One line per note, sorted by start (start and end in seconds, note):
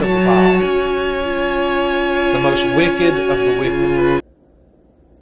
0.00 0.60 F#3
0.00 1.23 F#4
0.00 3.92 C#5
0.00 0.61 A5
0.61 3.63 C#4
0.61 4.20 G#5
1.23 3.02 F4
3.02 3.62 F#4
3.62 4.20 C#3
3.62 4.20 F4
3.95 4.20 B4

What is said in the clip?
of the vile, the most wicked of the wicked,